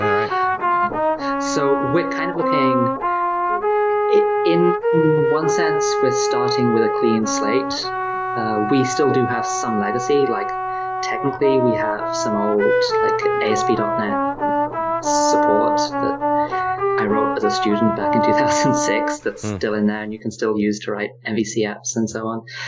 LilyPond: \new Staff \with { instrumentName = "trombone" } { \time 4/4 \tempo 4 = 100 gis'8 fis'8 f'8 dis'8 cis'2 | c'4 f'4 gis'2 | ais'4 gis'2. | cis'4 fis'2.~ |
fis'2. dis'4 | e'4 b'8 a'8 gis'8 fis'8 e'8 cis'8 | d'8 e'8 d'4. cis'8 d'8 fis'8 | g'8 cis'8 fis'8 e'8 d'2 | }